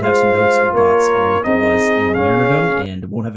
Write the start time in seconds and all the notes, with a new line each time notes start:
0.00 G#3 F4 C5 F5
0.72 A#3 A#4 C#5
1.42 C4 D#4 G#4 D#5
2.14 C#4 F5